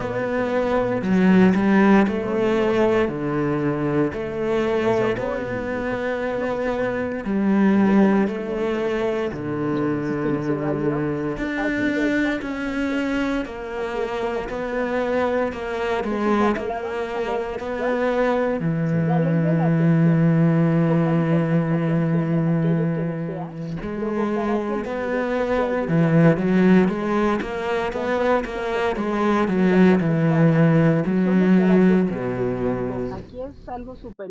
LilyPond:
\new Staff \with { instrumentName = "cello" } { \time 4/4 \tempo 4 = 58 b4 fis8 g8 a4 d4 | a4 b2 g4 | a4 d2 d'4 | cis'4 ais4 b4 ais8 gis8 |
ais4 b4 e2~ | e2. gis4 | b4 e8 fis8 gis8 ais8 b8 ais8 | gis8 fis8 e4 fis4 b,4 | }